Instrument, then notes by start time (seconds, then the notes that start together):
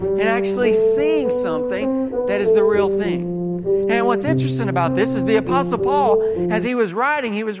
tuba
0.00 G3
0.62 A3
1.23 B3
1.79 C4
2.12 B3
2.43 A3
2.74 G3
3.03 F3
3.64 G3
4.26 C3
4.84 C4
5.47 F3
5.77 G3
6.04 A3
6.35 F3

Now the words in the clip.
and actually seeing something that is the real thing. And what's interesting about this is the Apostle Paul, as he was writing, he was